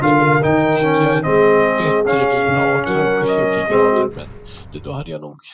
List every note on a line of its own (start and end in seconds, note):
0.00 0.42 D3
0.00 0.41 F4
0.00 1.26 A#4
0.00 0.42 F5
0.41 1.25 D#3
0.41 0.82 D#4
0.41 1.22 G5
0.82 1.23 C#4
1.22 2.05 G#3
1.22 2.04 C4
1.22 2.85 G#4
1.22 2.04 D#5
2.05 2.46 C#4
2.05 3.69 C#4
2.05 2.84 F5
2.47 2.86 C#3
2.84 3.68 F#3
2.84 3.67 A#4
2.84 3.25 F#5
3.27 4.09 D#5
3.68 4.09 G#3
3.68 4.10 C4
3.68 3.89 G#4
3.91 4.12 F#4